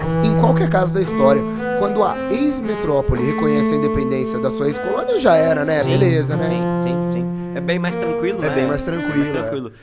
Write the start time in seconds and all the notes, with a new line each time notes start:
0.00 E3
1.06 A3
1.57 B3
2.11 C4
2.64 G#3
3.17 A3
4.72 B3
5.25 C4
5.80 C3
6.31 F3
7.89 A#3
8.41 C4
8.95 D4